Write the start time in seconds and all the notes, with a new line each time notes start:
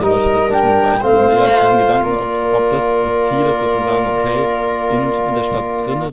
0.00 G3 D#4 A#4 D#5
0.48 D4 G5
0.99 A3 C4 C5 F5
1.53 F4
2.03 A#3 A#4 D5